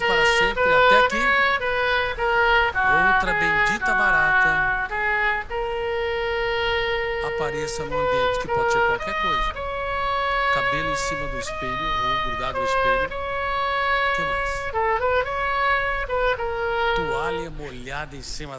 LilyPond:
\new Staff \with { instrumentName = "oboe" } { \time 4/4 \tempo 4 = 110 ais'4 b'4 cis''4 b'4 | ais'4 fis'4 gis'4 fis'4~ | fis'4 gis'4 ais'2~ | ais'2~ ais'8 b'4 ais'8~ |
ais'8 dis''4 cis''2~ cis''8~ | cis''4 dis''2 c''4 | cis''2. a'8 b'8 | cis''4. b'8 ais'2 | }